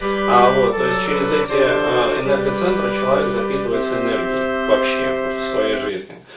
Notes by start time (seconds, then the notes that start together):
0.00 G3 G4 B4 D5
0.71 F#3 A4
1.10 B4
1.48 D3 G4 C5
1.83 F#4
2.23 G3 G4 B4
3.70 C4 C5 E5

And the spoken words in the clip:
А вот, то есть через эти э, энергоцентры человек запитывается энергией вообще вот, в своей жизни.